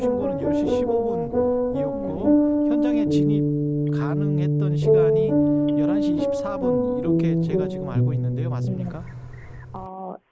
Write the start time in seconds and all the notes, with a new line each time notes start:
0.00 B3
0.20 C#4
0.44 D4
0.67 B3
0.86 A#3
1.33 B3
1.73 C#4
2.23 D4
3.06 D3
4.84 A3
5.28 D4
6.18 C#4
6.61 B3
7.04 E3
7.51 F#3
7.93 B2